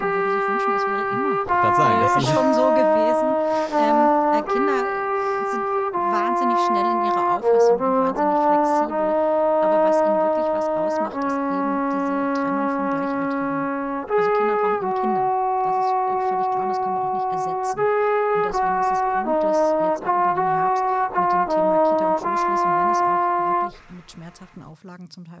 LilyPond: \new Staff \with { instrumentName = "trombone" } { \time 4/4 \tempo 4 = 81 g'2 f'4 dis'4~ | dis'4 d'4 g'2 | f'2 ais8 c'8 d'4 | dis'2. cis'4~ |
cis'2. gis'4 | fis'1 | gis'4 fis'4 dis'4 f'8 fis'8~ | fis'8 f'8 dis'4 f'2 | }